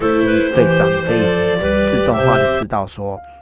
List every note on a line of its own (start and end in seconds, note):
0.00 0.52 A3
0.00 0.53 E4
0.00 0.25 A4
0.00 1.07 C5
0.25 0.52 B4
0.53 1.06 E3
0.53 1.06 G4
0.53 1.59 C5
1.06 1.59 F3
1.06 1.60 A4
1.06 2.12 D5
1.59 2.12 G3
1.59 2.63 G4
1.59 2.13 B4
2.12 2.38 C3
2.12 2.63 C5
2.12 2.63 E5
2.38 2.63 C4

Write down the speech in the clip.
就是对账，你可以自动化的知道说